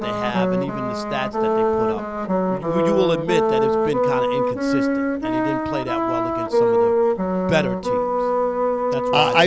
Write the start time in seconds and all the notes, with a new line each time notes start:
0.00 G#3
0.33 F#3
0.66 G#3
1.32 A3
1.95 G#3
2.27 F#3
2.61 E3
3.26 A3
3.91 B3
4.54 C#4
5.21 D#4
5.86 E4
6.50 A#3
7.17 F#3
7.82 B3